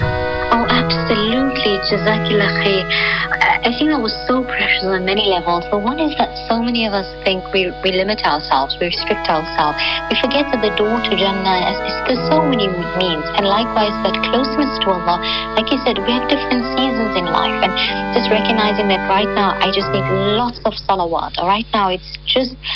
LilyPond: <<
  \new Staff \with { instrumentName = "trumpet" } { \time 4/4 \tempo 4 = 94 b'4. cis''8 dis''4 e''4~ | e''4 fis''2.~ | fis''1~ | fis''2 gis''2~ |
gis''4 fis''2 e''4~ | e''4 cis''2.~ | cis''4 d''4 e''4 fis''4 | g''2 d''4 e''4 | }
  \new Staff \with { instrumentName = "trumpet" } { \time 4/4 fis'4 gis'8 ais'8 b'2~ | b'1~ | b'1~ | b'1 |
cis''2 b'8 a'8 gis'4 | b'4 a'2.~ | a'4 g'2 a'4 | b'2. c''4 | }
  \new Staff \with { instrumentName = "trombone" } { \time 4/4 dis'4 e'4 fis'4 gis'4~ | gis'4 dis'2.~ | dis'1~ | dis'2 e'2~ |
e'2 dis'4 b4 | e'1~ | e'4 d'4 c'2 | d'2 g'2 | }
  \new Staff \with { instrumentName = "double bass" } { \time 4/4 b4 e4 b4 e4~ | e4 b2.~ | b1~ | b2 e'4 dis'4 |
cis'8 b8 a4 b4 e4 | gis4 a2.~ | a4 b4 c'4 a4 | g2. c4 | }
>>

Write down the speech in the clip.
Oh, absolutely. Jazakillah khair. I think that was so precious on many levels. The one is that so many of us think we, we limit ourselves, we restrict ourselves. We forget that the door to Jannah is, is there's so many means. And likewise, that closeness to Allah, like you said, we have different seasons in life. And just recognizing that right now, I just need lots of salawat. Right now, it's just